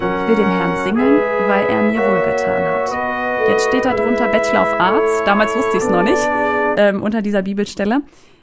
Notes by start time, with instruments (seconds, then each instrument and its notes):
0.00 tuba F#3, trombone C#4, horn A#4, trumpet F#5
0.94 tuba G#3, trombone G#4, horn B4, trumpet E5
1.94 tuba A#3, trombone F#4, horn C#5
2.87 tuba B3, horn B4, trumpet D#5
3.38 tuba A3
3.86 tuba G#3, trombone E4, trumpet E5
4.82 tuba A3, horn A4, trumpet C#5
5.80 tuba B3, trombone D4, trumpet D5
6.31 horn G#4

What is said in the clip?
Ich will dem Herrn singen, weil er mir wohlgetan hat. Jetzt steht da drunter Bachelor of Arts. Damals wusste ich es noch nicht, ähm, unter dieser Bibelstelle.